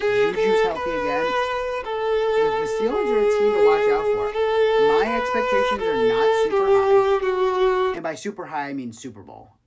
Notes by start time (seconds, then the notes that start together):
0.00 G#4
0.35 A4
0.75 B4
1.84 A4
2.89 G#4
4.33 A4
5.06 B4
5.78 A4
6.50 G4
7.22 F#4